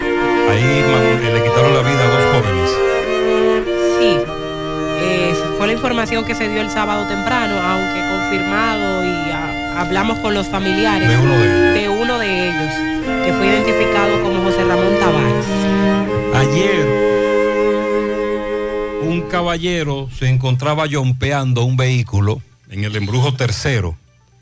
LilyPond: <<
  \new Staff \with { instrumentName = "violin" } { \time 4/4 \tempo 4 = 99 ais'4 f''4 d''4 f''4 | dis''2 d''4 dis''4~ | dis''2 f''2~ | f''1~ |
f''4. g''4 gis''4 g''8~ | g''4. f''4 dis''4 d''8~ | d''4. dis''4 c''4.~ | c''1 | }
  \new Staff \with { instrumentName = "violin" } { \time 4/4 f'4 c''4 ais'4 d''4 | c''2 ais'2~ | ais'1~ | ais'1~ |
ais'1~ | ais'4. c''2 ais'8~ | ais'2~ ais'8 gis'4.~ | gis'1 | }
  \new Staff \with { instrumentName = "viola" } { \time 4/4 d'4 f'4. g'8 gis'4 | g'4 fis'4 f'4 g'4~ | g'2 d'2~ | d'1~ |
d'4. dis'4 f'4 dis'8~ | dis'4. c'4 f'4.~ | f'4. dis'2~ dis'8~ | dis'1 | }
  \new Staff \with { instrumentName = "cello" } { \time 4/4 ais4 a4 ais4 b4 | c'8 ais8 a4 ais4 dis4~ | dis2 ais2~ | ais1~ |
ais4. dis'4 d'4 dis'8~ | dis'4. a2 ais8~ | ais8 gis4 g4 gis4.~ | gis1 | }
>>